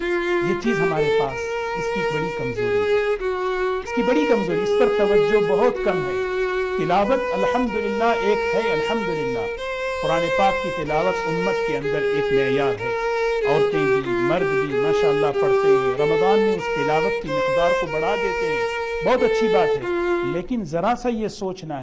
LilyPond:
\new Staff \with { instrumentName = "violin" } { \time 4/4 \tempo 4 = 94 f'4 g'8 a'8 ais'2 | gis'4 fis'4 ais'4 gis'4~ | gis'4 fis'2 b'4 | ais'2. c''4~ |
c''4 ais'4. gis'4. | ais'4 gis'8 g'8 f'8 g'8 gis'4 | g'4 a'4 ais'4 c''4 | ais'2 a'4 f'4 | }